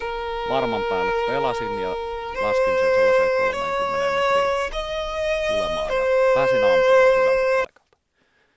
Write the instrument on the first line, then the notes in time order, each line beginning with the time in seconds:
violin
0.00 A#4
2.35 C5
3.52 C#5
4.72 D#5
5.89 C5